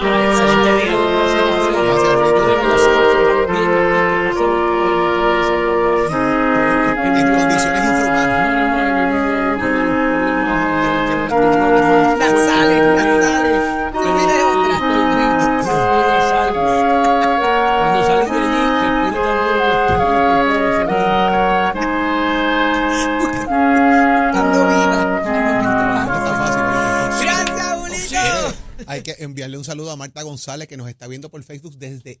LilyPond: <<
  \new Staff \with { instrumentName = "flute" } { \time 4/4 \tempo 4 = 69 d''4 dis''4 d''4 c''4~ | c''4 d''2 dis''4 | f''2~ f''8 dis''8 gis''4~ | gis''4 f''4 g''2 |
ais''4 gis''4 fis''4 f''4 | fis''4 gis''4. fis''8 f''8 dis''8 | fis''4 gis''2 f''4 | dis''2 cis''2 | }
  \new Staff \with { instrumentName = "oboe" } { \time 4/4 ais'4 c''4 ais'16 c''16 ais'4. | a'4 ais'2 gis'4~ | gis'1 | c''4 ais'2. |
dis''2 c''4 cis''4~ | cis''4 dis''4 c''4 cis''4 | dis''8 cis''8 c''2 gis'4 | ais'4 gis'8 fis'8 f'2 | }
  \new Staff \with { instrumentName = "clarinet" } { \time 4/4 g'4 f'2 g'4 | f'2. dis'4 | cis'2. dis'4~ | dis'4 d'4 dis'2 |
fis'4 dis'4 gis'2 | ais'4 dis'4 gis'2 | ais'4 dis'2 cis'4~ | cis'4 c'4 gis2 | }
  \new Staff \with { instrumentName = "bassoon" } { \time 4/4 g4 a4 ais4 dis4 | f4 ais2 c'4 | cis'4 cis4 cis'4 c'4 | gis4 ais4 dis2 |
dis'4 c'4 gis4 cis'4 | ais4 c'4 gis4 cis'4 | fis4 gis2 cis'4 | fis4 gis4 cis2 | }
>>